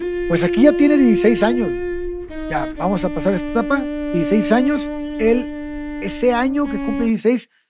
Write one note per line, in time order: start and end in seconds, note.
0.00 2.28 F4
2.28 2.74 D#4
2.75 6.63 D4
6.63 7.09 C#4